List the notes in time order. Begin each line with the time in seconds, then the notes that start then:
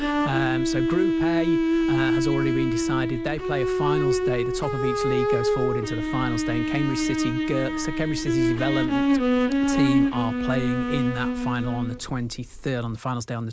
0.00 D4
0.31 E4
3.39 F#4
4.62 G#4
5.82 D#4
8.26 E4
8.59 D#4
8.88 C#4
9.18 B3
9.48 C#4
10.13 B3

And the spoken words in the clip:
Um, so Group A uh, has already been decided. They play a finals day. The top of each league goes forward into the finals day, and Cambridge City, so Cambridge City Development team are playing in that final on the 23rd, on the finals day on the